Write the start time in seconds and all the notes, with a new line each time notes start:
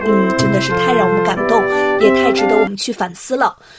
0.00 A3 E4 C5
0.06 C4
0.38 C3
0.68 F3 F4 A4
1.35 B3 E4 G4 D5
1.70 D4
2.00 C4 E5
2.36 D4 F5